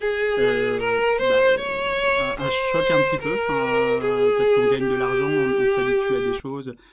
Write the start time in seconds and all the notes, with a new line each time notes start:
0.00 G#4
0.79 A#4
1.18 C5
1.56 C#5
2.39 C5
3.20 A#4
4.00 G#4
4.79 G4